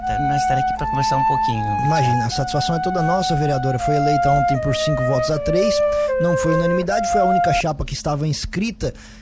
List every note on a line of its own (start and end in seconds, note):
0.00 0.76 F#5
0.76 1.52 A5
1.52 2.28 G#5
2.29 3.79 F#5
3.79 4.54 F5
4.54 5.30 D#5
5.32 6.08 D5
6.08 6.84 C5
6.88 7.61 F5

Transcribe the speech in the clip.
nós estar aqui para conversar um pouquinho. Imagina, a satisfação é toda nossa, vereadora. Foi eleita ontem por cinco votos a três, não foi unanimidade, foi a única chapa que estava inscrita.